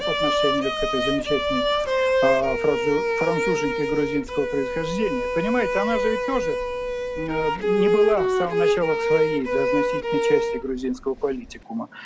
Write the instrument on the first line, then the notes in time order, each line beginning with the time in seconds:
violin
0.00 D5
0.61 D#5
1.25 D5
1.86 C5
2.42 A#4
4.27 B4
7.28 A#4
7.61 G#4
8.17 F#4
8.50 G#4
8.81 A#4
9.45 B4
10.01 A#4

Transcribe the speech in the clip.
по отношению к этой замечательной а, француженке грузинского происхождения. Понимаете, она же ведь тоже не была с самого начала своей для значительной части грузинского политикума.